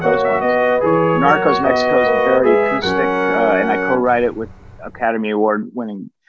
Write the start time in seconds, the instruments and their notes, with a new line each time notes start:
0.00 tuba A#3, trombone F#4, horn C#5, trumpet F#5
0.23 trumpet E5
0.40 tuba B3, horn B4, trumpet D#5
0.80 tuba E3, trombone G#4, trumpet C#5
1.22 tuba F#3, trombone F#4, horn A#4
1.63 tuba B3, horn B4, trumpet D#5
2.05 tuba A#3
2.42 tuba G#3, trombone G#4, trumpet E5
2.81 tuba F#3, trombone C#4, horn A#4, trumpet F#5